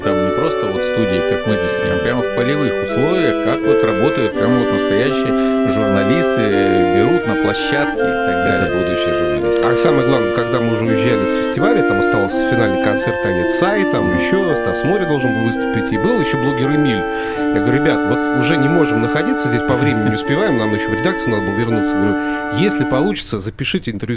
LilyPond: <<
  \new Staff \with { instrumentName = "clarinet" } { \time 4/4 \tempo 4 = 83 d''1 | e''4 c''4 d''4 e''4~ | e''4 f''4 g''4 f''4 | dis''4 d''2 c''4 |
f''4 g''4 a''2 | g''2 a''4 g''4 | fis''1 | a''2 fis''2 | }
  \new Staff \with { instrumentName = "clarinet" } { \time 4/4 a'4 b'4 c''4 b'4~ | b'4 a'4 g'2 | c''4 ais'2 c''4~ | c''4 ais'2 a'4 |
ais'4 c''2 d''4~ | d''4 c''8 ais'8 a'2~ | a'1~ | a'1 | }
  \new Staff \with { instrumentName = "viola" } { \time 4/4 fis'4. g'8 a'4 g'4 | e'2 d'4 c'4 | g'4 f'4 dis'8 d'8 c'4 | f'2. dis'4 |
f'4 c'4 f'2~ | f'4 e'2. | d'1 | e'2 d'2 | }
  \new Staff \with { instrumentName = "tuba" } { \time 4/4 d'8 cis'8 b4 fis4 g4 | gis4 a4 b4 c'4~ | c'4 d'4 dis'4 a4~ | a4 ais2 c'4 |
d'4 e'4 f'8 e'8 d'8 c'8 | ais4 c'4 cis'2 | d'1 | cis'2 d'2 | }
>>